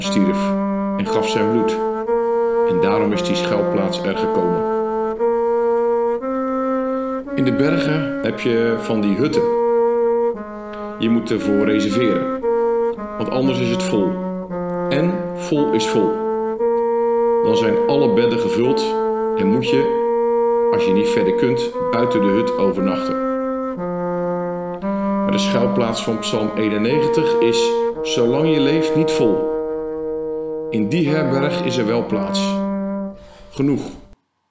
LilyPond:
\new Staff \with { instrumentName = "bassoon" } { \time 4/4 \tempo 4 = 58 g4 a4 ais4 f4 | a4 ais4 c'4 cis'4 | gis4 ais4 gis4 cis'8 c'8 | ais8 gis8 fis4 f4 a4 |
ais2 a4 ais4~ | ais4 b4 c'4 f4 | g4 gis4 ais4 dis4~ | dis2 f4 g4 | }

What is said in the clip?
stierf en gaf zijn bloed. En daarom is die schuilplaats er gekomen. In de bergen heb je van die hutten. Je moet ervoor reserveren, want anders is het vol. En vol is vol. Dan zijn alle bedden gevuld en moet je, als je niet verder kunt, buiten de hut overnachten. Maar de schuilplaats van Psalm 91 is, zolang je leeft, niet vol. In die herberg is er wel plaats. Genoeg.